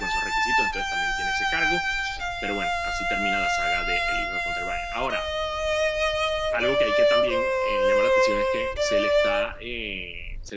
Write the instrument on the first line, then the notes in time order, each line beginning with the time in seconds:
violin
0.00 A5
0.72 G5
2.19 F5
5.09 D#5
6.60 D5
7.29 C5
8.76 D5